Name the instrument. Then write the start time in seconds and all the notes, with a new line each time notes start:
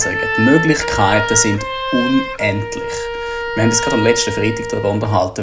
oboe
0.00 A4
0.80 A#4
1.57 C5
2.38 A#4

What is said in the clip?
sagen kann. Die Möglichkeiten sind unendlich. Wir haben uns gerade am letzten Freitag darüber unterhalten.